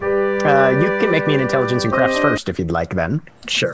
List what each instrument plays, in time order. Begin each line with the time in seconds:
0.00 tuba G3, trombone G4, horn B4, trumpet D5
1.90 tuba C4, horn C5, trumpet D#5
2.13 tuba D4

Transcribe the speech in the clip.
Uh, you can make me an intelligence and crafts first if you'd like, then Sure.